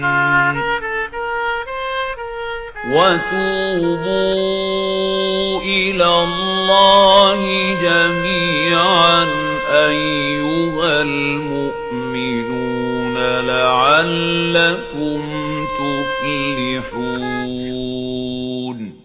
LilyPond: \new Staff \with { instrumentName = "oboe" } { \time 4/4 \tempo 4 = 110 f'4 ais'8 a'8 ais'4 c''4 | ais'4 gis'2 ais'4 | c''2. cis''4~ | cis''4 c''2.~ |
c''1 | ais'1~ | ais'1 | c''2. ais'8 gis'8 | }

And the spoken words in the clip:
ۚ. وَتُوبُوا إِلَى اللَّهِ جَمِيعًا أَيُّهَا الْمُؤْمِنُونَ لَعَلَّكُمْ تُفْلِحُونَ